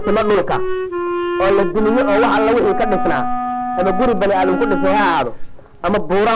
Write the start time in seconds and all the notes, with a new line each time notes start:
0.00 G#4
0.47 F#4
0.88 F4
1.75 C#4
2.59 B3
4.32 C#4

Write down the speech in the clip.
simo dhulka oo la dumiyo oo wax alla wixii ka dhisnaa ama guri bani aadam ku dhisay ha ahaado ama buuro